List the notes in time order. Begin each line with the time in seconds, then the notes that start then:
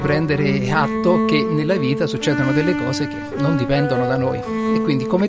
0.00 F#3
0.35 G3
0.72 A3
2.20 D4
3.34 C#4
3.71 B3
4.45 A3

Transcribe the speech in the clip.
prendere atto che nella vita succedono delle cose che non dipendono da noi e quindi come